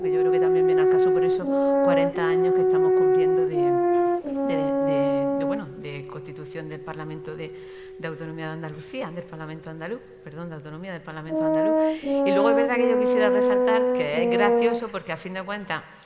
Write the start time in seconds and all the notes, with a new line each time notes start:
0.00 F#4
1.41 C#4
2.14 F#4
3.51 F4
4.24 C#4
5.64 F#4
11.27 D#4
12.03 C#4
12.70 B3
14.13 A#3